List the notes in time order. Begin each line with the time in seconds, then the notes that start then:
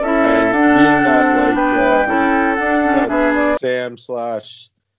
0.00 C#4 E4 A4 E5
0.51 D4 F#5
1.05 C4
1.53 B3 B4 G5
2.05 C#4 E4 A4
2.54 D4 F#5
2.84 C#4
3.06 B3 D4 G#4 E5
3.34 D5